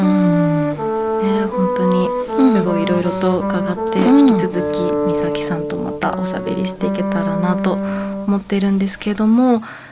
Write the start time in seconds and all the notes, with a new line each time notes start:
0.00 D4
0.76 A3
1.49 B3
2.27 A3
2.64 G3
3.02 F#3
3.38 G3
3.74 A3
4.50 D3
6.01 F#3
6.79 G3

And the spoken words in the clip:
うん。ね本当にうん。すごいいろいろと伺ってうん。引き続き美咲さんとまたおしゃべりしていけたらなと思ってるんですけども